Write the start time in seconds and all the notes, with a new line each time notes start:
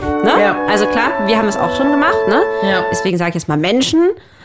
0.00 D4 F#4 A4 F#5
0.53 B4 G#5
1.04 C#4 E4 C#5 A5
1.54 B3
2.06 A3